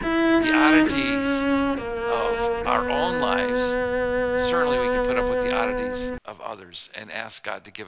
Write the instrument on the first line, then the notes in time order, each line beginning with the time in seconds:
cello
0.02 E4
0.42 D#4
0.89 C#4
1.77 A#3
2.65 B3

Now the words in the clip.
the oddities of our own lives, certainly we can put up with the oddities of others and ask God to give